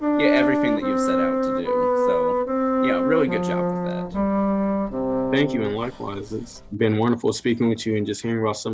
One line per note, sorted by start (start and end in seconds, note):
0.00 0.80 D4
0.80 1.63 C4
1.64 2.45 B3
2.45 3.26 C4
3.26 4.08 F3
4.13 4.89 G3
4.89 5.71 C3